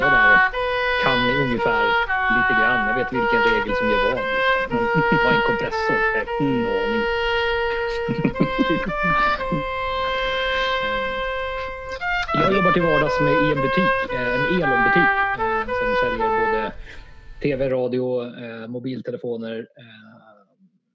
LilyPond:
\new Staff \with { instrumentName = "oboe" } { \time 4/4 \tempo 4 = 115 fis'4 b'2 ais'4 | fis'2 ais'4 b'4 | c''4 ais'2 a'4 | ais'1 |
c''4 d''4 c''2~ | c''2. f''8 e''8 | d''8 c''8 b'4 c''4 b'4 | g'4. a'8 b'4 a'4 | }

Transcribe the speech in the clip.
jag där och kan ungefär lite grann. Jag vet vilken regel som gör vad. Liksom. Men vad är en kompressor? Ingen mm. aning. um, jag jobbar till vardags med, i en butik, eh, en Elon-butik eh, som säljer både tv, radio, eh, mobiltelefoner, eh,